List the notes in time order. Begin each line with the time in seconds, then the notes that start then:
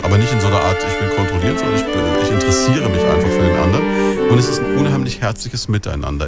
0.00 D4 A4 F5
1.39 A3 C4 E5
1.83 B3 D4 D5
2.11 G4
2.31 C4 E5
2.75 F#3 A3 A4 D5
3.24 D4 C5
3.70 G3 A#4
3.93 G4
4.14 D3 C4 F#4 A4
4.41 A#3 G4
4.61 G2 D4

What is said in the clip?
Aber nicht in so einer Art, ich will kontrollieren, sondern ich, ich interessiere mich einfach für den anderen. Und es ist ein unheimlich herzliches Miteinander.